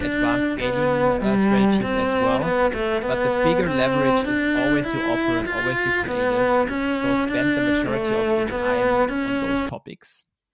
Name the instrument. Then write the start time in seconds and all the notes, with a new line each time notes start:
cello
0.00 D4
0.60 B3
1.20 G3
1.82 C4
2.41 B3
2.73 A3
3.02 B3
3.66 C4
4.25 D4
4.84 E4
5.45 F4
6.07 B3
6.69 C#4
7.28 D4
7.86 A3
8.50 B3
9.09 C#4